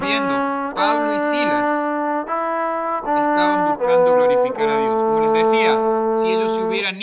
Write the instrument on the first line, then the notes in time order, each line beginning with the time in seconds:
trombone
0.00 C#4
0.77 D4
2.26 E4
3.05 D4
3.78 B3
4.56 A3